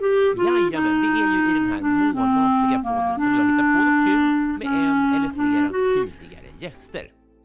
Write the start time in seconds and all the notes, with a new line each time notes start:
0.00 G4
0.35 F4
0.72 D#4
1.79 D4
2.12 C4
2.82 A#3
3.17 D4
4.61 C#4
5.35 D4
5.70 F#4